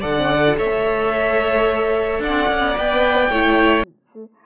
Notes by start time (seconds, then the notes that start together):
0.00 D3 A4 D5 F#5
0.57 A3 C#5 E5
2.19 D4 D5 F#5
2.48 C#4
2.76 B3 B4 G5
3.29 A3 E4 C#5